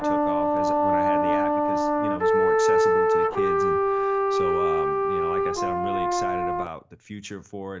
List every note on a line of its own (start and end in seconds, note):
0.00 2.19 D4
2.19 3.30 A4
3.35 5.55 G4
5.55 6.66 F4